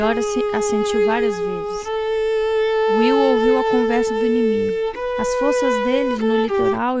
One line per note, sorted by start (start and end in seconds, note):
0.00 1.84 G#4
1.84 4.94 A4
4.95 6.19 B4
6.20 6.48 A4
6.48 6.78 G4